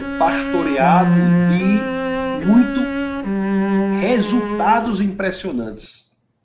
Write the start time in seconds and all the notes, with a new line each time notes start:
0.00 C#4
0.79 F3
1.60 C4
2.43 C#4
3.24 G3
4.04 G#3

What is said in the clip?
pastoreado de muito resultados impressionantes.